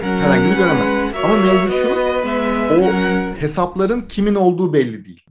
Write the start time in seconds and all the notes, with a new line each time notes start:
0.00 F#3 C#4 A#4 F#5
0.55 G#3 B4
1.11 A#3 F#4 C#5 E5
1.67 B3 B4 D#5
2.22 G#3 B3 E5
2.77 F#3 C#4 A#4 F#5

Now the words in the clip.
herhangi bir göremez. Ama mevzu şu. O hesapların kimin olduğu belli değil.